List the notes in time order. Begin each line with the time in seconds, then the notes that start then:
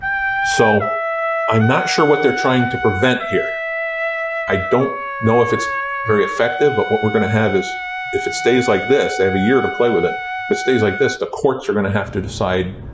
0.00 G5
0.80 E5
1.60 F#5
3.19 E5
4.79 C#5
6.39 F#5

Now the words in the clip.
so I'm not sure what they're trying to prevent here. I don't know if it's very effective, but what we're going to have is if it stays like this, they have a year to play with it. If it stays like this, the courts are going to have to decide